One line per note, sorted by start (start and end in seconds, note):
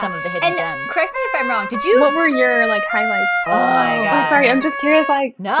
0.00 1.13 C#5
1.13 1.70 C5
1.73 2.30 C#5
2.31 2.88 D#5
2.88 3.45 F5
3.45 4.60 D#5
4.60 5.18 C#5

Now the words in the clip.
some of the hidden And gems. correct me if I'm wrong. Did you? What were your like highlights? Oh my Oh, god! Oh, sorry, I'm just curious. Like, No.